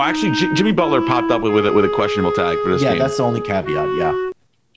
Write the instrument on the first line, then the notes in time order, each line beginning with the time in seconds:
clarinet
0.00 D#4
0.74 E4
1.45 G#4
3.62 F#4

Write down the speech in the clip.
actually J- Jimmy Butler popped up with with, with a questionable tag for this yeah, game. that's the only caveat. Yeah.